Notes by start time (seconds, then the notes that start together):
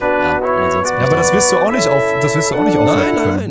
0.00 B3 D4 F#4 B4
0.42 E4 C#5
0.83 F#4 B4 D5
1.68 C#4 E4 A4 E5
2.52 D4 F#5
2.97 E4